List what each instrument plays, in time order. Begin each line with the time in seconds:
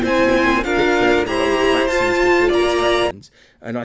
0.00 cello C4, viola E4, violin C5 G#5
0.63 cello D4, viola F4, violin A#4 F5
1.26 cello E4, viola G4, violin C5 A#5
1.87 viola F4, cello F4, violin A5
2.48 cello A#3, violin D5 A#5